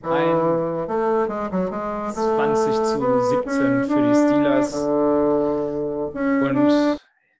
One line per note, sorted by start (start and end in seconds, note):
0.03 0.87 E3
0.87 1.28 A3
1.28 1.49 G#3
1.51 1.70 F#3
1.70 2.13 G#3
2.15 2.99 A3
2.99 3.42 B3
3.45 3.87 C#4
3.87 4.70 D4
4.70 6.09 D3
6.13 6.53 C#4
6.53 6.96 D4